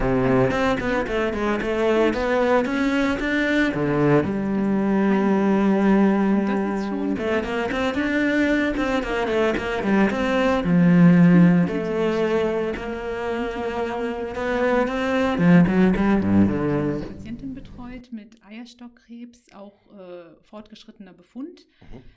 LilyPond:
\new Staff \with { instrumentName = "cello" } { \time 4/4 \tempo 4 = 113 c4 c'8 b8 a8 gis8 a4 | b4 cis'4 d'4 d4 | g1~ | g4. a8 ais8 c'8 d'4~ |
d'8 c'8 ais8 a8 ais8 g8 c'4 | f2 a2 | ais2. b4 | c'4 f8 fis8 g8 g,8 d4 | }